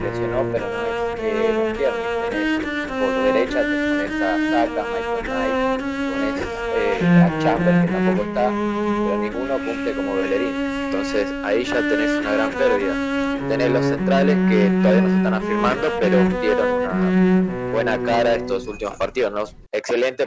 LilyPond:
\new Staff \with { instrumentName = "cello" } { \time 4/4 \tempo 4 = 103 ais,4 ais4 a4 ais4 | dis'8 d'8 c'4 d'4 dis'4 | ais4 c'4 cis'4 ais4 | f8 dis8 f8 fis8 gis2 |
cis'1 | d'4 cis'8 b8 cis'4 cis4 | fis2~ fis8 gis8 ais8 fis8 | b4 fis4 b,2 | }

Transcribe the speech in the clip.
lesionó, pero no es, eh, no es Tierney. Tenés por derecha, te pones a Saka, Maitland Knight, pones eh, a Chambers, que tampoco está pero ninguno cumple como Bellerín. Entonces ahí ya tenés una gran pérdida. Tenés los centrales que todavía no se están afirmando, pero dieron una buena cara estos últimos partidos. No excelente,